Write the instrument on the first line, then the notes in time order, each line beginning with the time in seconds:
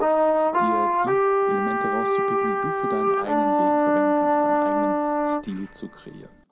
trombone
0.00 D#4
0.53 F4
1.07 G4
3.25 D4